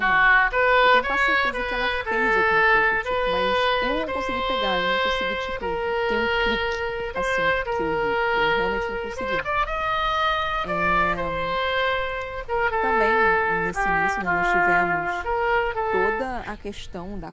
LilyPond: \new Staff \with { instrumentName = "oboe" } { \time 4/4 \tempo 4 = 118 fis'4 b'4 cis''4 b'4 | a'2 b'2 | c''2. ais'4~ | ais'2 c''4 ais'4~ |
ais'2 c''8 d''8 dis''4~ | dis''4 d''4 c''2~ | c''8 ais'8 a'2 g'4 | f'2 ais'4 a'4 | }